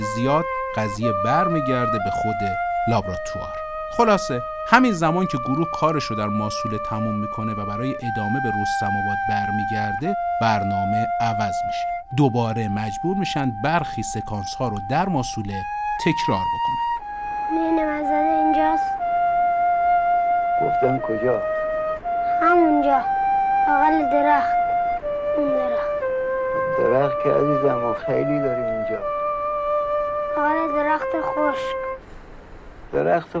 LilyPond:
\new Staff \with { instrumentName = "flute" } { \time 4/4 \tempo 4 = 60 c''4 d''8 dis''8 f''4 dis''4~ | dis''4 d''2. | g''2 f''2 | g''2.~ g''8 gis''8 |
ais''4 gis''4 g''4 f''4~ | f''4 dis''4 f''4 g''4 | f''4 d''4 c''4 d''4 | e''4 d''2 c''4 | }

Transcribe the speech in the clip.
زیاد قضیه برمیگرده به خود لابراتوار. خلاصه همین زمان که گروه کارش رو در ماسوله تموم می‌کنه و برای ادامه به رستم آباد برمیگرده برنامه عوض میشه. دوباره مجبور میشن برخی سکانس ها رو در ماسوله تکرار بکنن. نه مزده اینجاست. گفتن کجا؟ همونجا. بغل درخت. اون درخت. درخت که عزیزم خیلی داریم اینجا. بغل درخت خشک. درخت